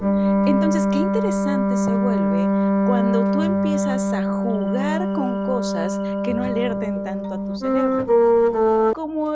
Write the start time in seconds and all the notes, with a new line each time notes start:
0.00 G3
7.60 C4
8.06 A#3
8.52 A3